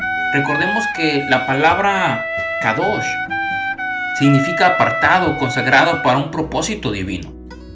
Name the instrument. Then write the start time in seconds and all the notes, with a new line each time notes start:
trumpet
0.00 F#5
0.47 G#5
0.93 F#5
1.87 E5
2.80 F#5
3.29 G5
3.77 F#5
4.23 E5
5.15 F#5